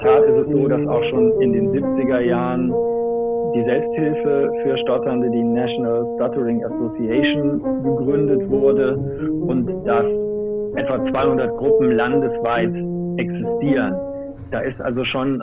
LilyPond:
\new Staff \with { instrumentName = "tuba" } { \time 4/4 \tempo 4 = 134 a4 d4 ais8 a8 g4 | c'4 f4 ais2~ | ais1~ | ais2. dis'4 |
d'4 c'8 ais8 gis8 g8 gis4 | cis8 dis8 f8 fis8 gis2 | cis'8 c'8 ais4 a4 ais4 | f2 ais8 c'8 cis'4 | }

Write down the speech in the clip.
Tat ist es so, dass auch schon in den 70er Jahren die Selbsthilfe für Stotternde, die National Stuttering Association, gegründet wurde und dass etwa 200 Gruppen landesweit existieren. Da ist also schon